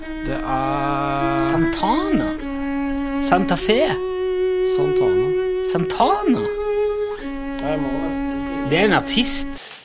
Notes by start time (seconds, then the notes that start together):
0.00 D#4
1.19 E4
1.78 D#4
2.39 C#4
3.58 F#4
5.99 G#4
7.19 C#4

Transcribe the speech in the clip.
det er Santana? Santa Fe? Santana. Santana? Det er en artist.